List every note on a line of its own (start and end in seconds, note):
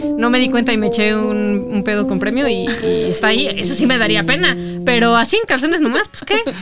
0.00 0.39 D4
0.39 0.79 C4
0.81 1.18 A#3
1.18 1.98 B3
1.98 2.38 C4
2.42 2.80 A#3
2.80 3.20 A3
3.20 3.60 G3
3.61 4.01 F3
4.02 4.37 E3
4.37 5.17 F3